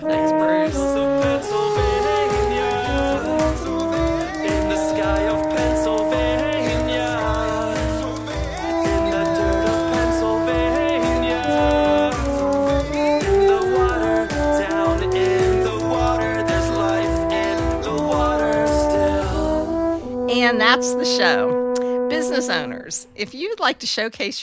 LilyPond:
\new Staff \with { instrumentName = "horn" } { \time 4/4 \tempo 4 = 84 dis'4 cis'4 gis'2 | cis'8 dis'8 e'4 dis'2~ | dis'1 | e'1 |
d'4 cis'4 d'8 g'8 fis'8 e'8 | d'8 e'8 fis'4 e'2~ | e'4 d'2 dis'8 e'8 | b1 | }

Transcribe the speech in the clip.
thanks, very- Bruce. Of Pennsylvania, in the sky of Pennsylvania, in the dirt of Pennsylvania, And that's the show. Business owners, if you'd like to showcase